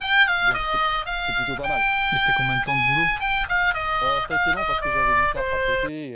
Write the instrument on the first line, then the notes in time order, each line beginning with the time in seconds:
oboe
0.00 G5
0.27 F5
0.53 D#5
1.05 F5
1.63 G5
2.66 G#5
3.20 G5
3.48 F5
3.74 D#5
4.30 F5
4.56 D#5
4.81 D5
5.35 C5